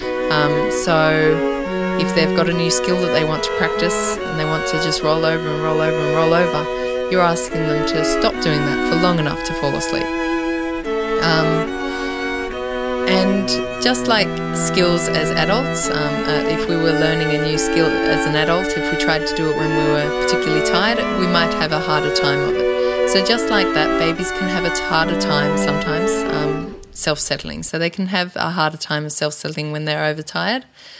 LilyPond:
<<
  \new Staff \with { instrumentName = "violin" } { \time 4/4 \tempo 4 = 72 b'4 cis''2 dis''4 | e''4 fis''4 dis''2~ | dis''4 e''4 fis''4 gis''4~ | gis''4 e''4 fis''4 dis''4~ |
dis''4 e''2. | fis''4 g''4 fis''4 a''4 | fis''4 e''4 fis''4 d''4 | e''4 fis''4 e''2 | }
  \new Staff \with { instrumentName = "violin" } { \time 4/4 fis'4. gis'8 ais'4 b'4~ | b'4 cis''4 b'2~ | b'4 a'8 gis'8 fis'4 b'4~ | b'4 a'8 g'8 fis'2~ |
fis'4 g'2 a'4~ | a'1 | d''2 cis''4 b'4 | a'8 g'8 fis'4 b'4 a'8 g'8 | }
  \new Staff \with { instrumentName = "viola" } { \time 4/4 dis'4 cis'4 fis'2 | gis'4 fis'2.~ | fis'4 e'4 b4 e'4~ | e'4 cis'2 b4~ |
b2. cis'4 | d'4 e'4 d'4. e'8 | fis'4 b4 fis'2 | e'4 d'2 cis'4 | }
  \new Staff \with { instrumentName = "cello" } { \time 4/4 b4 ais4 fis4 b4 | ais8 gis8 ais4 b2~ | b4 cis'4 dis'4 e'4~ | e'4 a4 ais4 b4 |
b,4 e2 a4 | d'4 cis'4 d'4. cis'8 | b8 a8 gis4 ais4 b4 | cis'4 d'4 g4 a4 | }
>>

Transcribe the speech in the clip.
Um, so if they've got a new skill that they want to practice and they want to just roll over and roll over and roll over, you're asking them to stop doing that for long enough to fall asleep. Um, and just like skills as adults, um, uh, if we were learning a new skill as an adult, if we tried to do it when we were particularly tired, we might have a harder time of it. So, just like that, babies can have a harder time sometimes um, self settling. So, they can have a harder time of self settling when they're overtired.